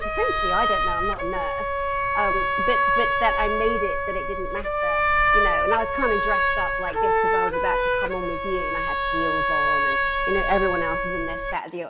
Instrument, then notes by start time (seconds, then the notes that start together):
oboe
0.00 D#5
1.17 C#5
4.63 D5
5.77 C#5
6.94 A4
7.52 B4
8.09 C#5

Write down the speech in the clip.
Potentially, I don't know, I'm not a nurse, um, but but that I made it that it didn't matter you know, and I was kind of dressed up like this because I was about to come on with you and I had heels on and, you know, everyone else is in their Saturday,